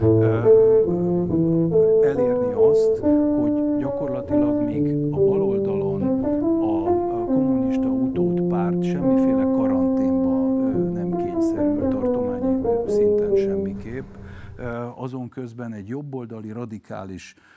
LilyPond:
\new Staff \with { instrumentName = "tuba" } { \time 4/4 \tempo 4 = 140 a,4 a4 f4 e4 | a4 b4 a4 d'4~ | d'4 cis'4 d'4 d4 | g2 c'8 d'8 e'4 |
f'4 c'2 f4~ | f4 c'2.~ | c'4 f4 f'8 e'8 d'8 c'8 | b4 c'8 ais8 gis4 g4 | }